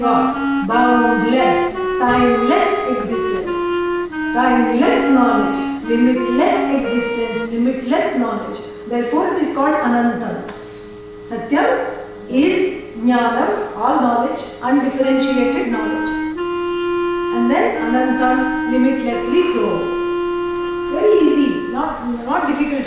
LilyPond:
\new Staff \with { instrumentName = "clarinet" } { \time 4/4 \tempo 4 = 88 c'8 cis'8 dis'4 f'8 fis'8 gis'4~ | gis'8 fis'8 f'4 dis'4 cis'4~ | cis'8 dis'8 f'8 cis'8 ais'4 gis'4~ | gis'1~ |
gis'1~ | gis'2 cis'4 dis'4 | f'2 dis'2 | f'1 | }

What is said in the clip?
what? Boundless, timeless existence, timeless knowledge, limitless existence, limitless knowledge. Therefore, it is called Anantam. Satyam is jnanam, all knowledge, undifferentiated knowledge. And then Anantam, limitlessly so. Very easy, not, not difficult